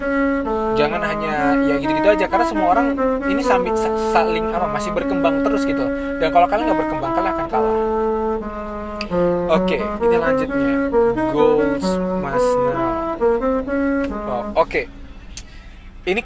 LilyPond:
\new Staff \with { instrumentName = "bassoon" } { \time 4/4 \tempo 4 = 132 cis'4 a4 gis4 cis'4 | dis'4 e'8 dis'8 cis'8 c'8 cis'8 b8 | a2 gis4 cis'4~ | cis'2~ cis'8 dis'4 e'8~ |
e'8 a2 gis4. | f4 fis8 gis8 ais8 c'8 cis'4 | ais8 dis'8 b8 cis'8 fis4 b4 | e'4 ais8 c'8 cis'4 gis4 | }